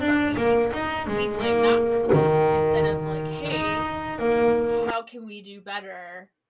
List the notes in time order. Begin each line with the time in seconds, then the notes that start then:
0.00 D4
0.36 A#3
0.73 D#4
1.07 G#3
1.40 A#3
2.12 D#3
3.50 D#4
4.18 A#3